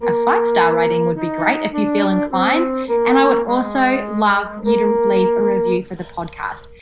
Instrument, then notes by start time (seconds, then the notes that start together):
bassoon
0.00 A#3
1.15 D#4
1.72 D4
2.30 C4
2.87 A#3
3.46 G#3
4.64 A#3